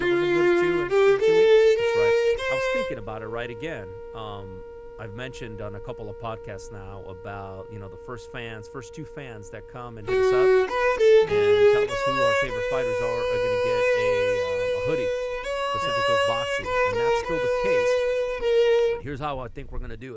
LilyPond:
\new Staff \with { instrumentName = "violin" } { \time 4/4 \tempo 4 = 101 f'4. g'8 a'4 ais'4 | c''4 ais'2.~ | ais'1~ | ais'1~ |
ais'4 fis'4 b'8 a'8 gis'4 | cis''4 b'2.~ | b'2 cis''2 | b'8 ais'8 b'2 ais'4 | }